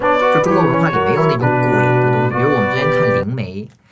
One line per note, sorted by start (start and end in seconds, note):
0.00 0.45 B3
0.00 0.20 D4
0.00 0.21 C#5
0.00 0.48 D5
0.20 0.43 F#4
0.20 0.91 B4
0.45 0.92 E3
0.45 0.68 G4
0.45 1.40 C#5
0.70 0.92 C#4
0.92 1.40 F#3
0.92 1.15 F#4
0.92 1.38 A#4
1.16 1.39 E4
1.40 2.33 B2
1.40 2.31 D4
1.40 2.34 F#4
1.40 2.30 B4
2.30 3.23 B3
2.30 2.78 F#4
2.30 3.23 B4
2.30 3.23 D5
2.80 3.23 G4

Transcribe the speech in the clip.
就中国文化里没有那种鬼的东西。比如我们昨天看灵媒，